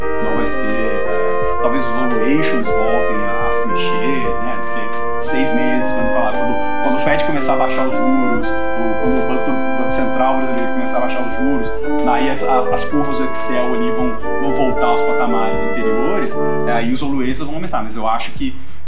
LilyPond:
<<
  \new Staff \with { instrumentName = "trumpet" } { \time 4/4 \tempo 4 = 114 dis''2. d''4~ | d''8 dis''8 f''8 dis''8 d''4 c''4 | d''2 g''4 gis''4 | g''2 e''4 f''4 |
g''1~ | g''2~ g''8 fis''4 e''8 | d''8 cis''2~ cis''8 d''8 e''8 | f''4 e''2 d''4 | }
  \new Staff \with { instrumentName = "horn" } { \time 4/4 ais'4 c''2 ais'4~ | ais'4 c''4 ais'4 a'4 | ais'2. c''4 | d''2 c''4. b'8 |
c''1~ | c''4. a'2 b'8~ | b'8 a'2~ a'8 g'4 | a'4 ais'4 a'8 g'8 fis'4 | }
  \new Staff \with { instrumentName = "trombone" } { \time 4/4 g'2 f'2 | g'4 f'2.~ | f'2 dis'2 | d'2 g'4 f'4 |
e'1~ | e'2~ e'8 d'4 b8~ | b8 e'2~ e'8 d'4~ | d'2 cis'4 a4 | }
  \new Staff \with { instrumentName = "tuba" } { \time 4/4 dis'8 d'8 c'8 ais8 a4 ais4 | a8 g8 a4 ais4 f4 | ais2 dis'8 d'8 c'4 | b2 c'4 d'4 |
e'4 a4 c'2~ | c'4. cis'4 d'4 gis8~ | gis8 a2~ a8 ais4 | a4 g4 a4 d4 | }
>>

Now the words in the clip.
não vai ser. É, talvez os valuations voltem a, a, se mexer, né? Porque seis meses, quando falar, quando, quando o Fed começar a baixar os juros, ou quando o Banco, Banco Central brasileiro começar a baixar os juros, aí as, as, as, curvas do Excel ali vão, vão voltar aos patamares anteriores, é, aí os valuations vão aumentar. Mas eu acho que